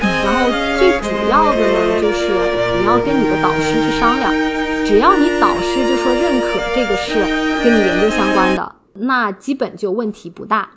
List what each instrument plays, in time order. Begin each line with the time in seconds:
0.00 cello C4, viola G#4, violin D#5 G#5
0.25 violin F#5
0.49 cello C#4, violin F5
0.76 violin C#5
1.01 cello G#3, violin C5 D#5
1.53 cello A3, viola F4
2.01 cello A#3, violin A#4 D5
2.54 cello A#2
3.03 cello D#3, viola D#4, violin G5
4.04 cello D#4
5.03 cello D4, viola F4, violin A#5
5.57 cello A#3, violin D5
6.57 viola A#4, violin F5
7.07 cello D#4, violin D#5 G5
7.57 cello D4
8.07 cello C4, viola D#4, violin G#5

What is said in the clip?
然后最主要的呢，就是你要跟你的导师去商量，只要你导师就说认可这个是跟你研究相关的，那基本就问题不大。